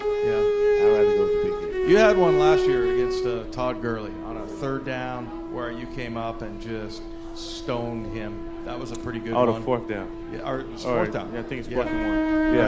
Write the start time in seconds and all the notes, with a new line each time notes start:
0.00 G#4
1.71 F#4
3.38 E4
11.83 D#4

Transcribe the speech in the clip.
yeah. I'd rather go with the big hit. You had one last year against uh, Todd Gurley on a third down where you came up and just stoned him. That was a pretty good Oh, one. the fourth down. Yeah, or it was Or- fourth down. yeah, I think it's fourth and one. Yeah.